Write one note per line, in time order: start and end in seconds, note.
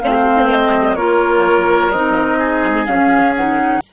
0.00 0.94 A3
0.00 0.97 C4
0.00 0.96 C5
0.00 0.48 F5
0.49 0.95 D#5
0.94 1.89 A#3
0.94 1.92 F4
0.94 2.38 A#4
0.94 1.90 C#5
1.90 2.86 C4
1.90 2.87 D#4
1.90 2.85 D#5
2.38 3.81 G#4
2.86 3.34 C#4
2.86 3.81 C#4
2.86 3.33 F5
3.36 3.81 D#4
3.36 3.81 F#5